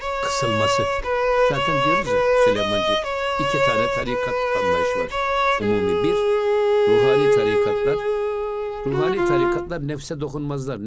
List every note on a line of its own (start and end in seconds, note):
0.00 1.02 C#5
1.04 1.53 B4
1.53 2.04 C#5
2.05 2.55 B4
2.55 3.03 D#5
3.03 4.05 C#5
4.05 5.07 B4
5.11 5.60 C#5
5.60 8.91 G#4
8.92 9.16 F#4
9.16 9.67 F4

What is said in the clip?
kısılması. Zaten diyoruz ya Süleymancığım iki tane tarikat anlayışı var. Umumi bir, ruhani tarikatlar. Ruhani tarikatlar nefse dokunmazlar.